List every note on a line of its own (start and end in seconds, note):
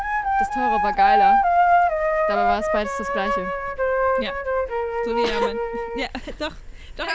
0.00 0.23 G#5
0.24 0.47 G5
0.48 0.94 G#5
0.96 1.43 G5
1.43 1.89 F5
1.89 2.34 D#5
2.34 2.57 F5
2.58 2.81 D#5
2.83 3.76 C#5
3.77 4.24 C5
4.24 4.44 C#5
4.44 4.67 C5
4.68 6.09 A#4